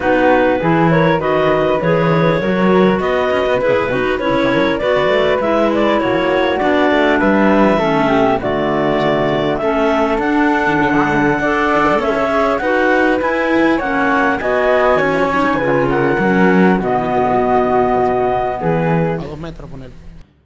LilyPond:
<<
  \new Staff \with { instrumentName = "clarinet" } { \time 4/4 \tempo 4 = 100 b'4. cis''8 dis''4 cis''4~ | cis''4 dis''4 b'4 cis''4 | d''4 e''8 d''8 cis''4 d''4 | e''2 d''2 |
e''4 fis''2. | e''4 fis''4 gis''4 fis''4 | gis''2~ gis''8 fis''4. | dis''2. b'4 | }
  \new Staff \with { instrumentName = "flute" } { \time 4/4 fis'4 gis'8 ais'8 b'2 | ais'4 b'2~ b'8 ais'8 | b'2 fis'2 | b'4 a'8 g'8 fis'2 |
a'2. d''4 | cis''4 b'2 cis''4 | dis''4 cis''4 b'8 ais'4. | fis'2. gis'4 | }
  \new Staff \with { instrumentName = "clarinet" } { \time 4/4 dis'4 e'4 fis'4 gis'4 | fis'2 gis'8 fis'8 e'4 | fis'4 e'2 d'4~ | d'4 cis'4 a2 |
cis'4 d'2 a'4~ | a'8 gis'8 fis'4 e'4 cis'4 | fis'4. dis'8 f'4 cis'4 | b1 | }
  \new Staff \with { instrumentName = "cello" } { \time 4/4 b4 e4 dis4 e4 | fis4 b8 cis'16 b16 e'8 dis'8 cis'4 | b8 a8 gis4 ais4 b8 a8 | g4 a4 d2 |
a4 d'4 d4 d'4 | cis'4 dis'4 e'4 ais4 | b4 cis'4 cis4 fis4 | b,2. e4 | }
>>